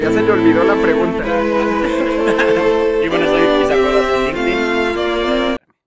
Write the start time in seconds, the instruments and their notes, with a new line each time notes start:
0.00 cello A2, viola C4, violin E4 A4
0.61 cello A3
1.22 cello G#3, viola E4, violin B4
1.84 cello A3, violin C5
2.18 violin A4
3.08 cello B3, viola D4, violin G4 D5
3.67 viola C4, cello C4, violin E5
4.32 cello A3, violin F4 F5
4.95 cello A#3, viola A#3, violin D5
5.25 viola C4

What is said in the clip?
Ya se le olvidó la pregunta. Ya, ya. Y bueno, soy Isaac Cuevas en LinkedIn y ahí pueden encontrarme.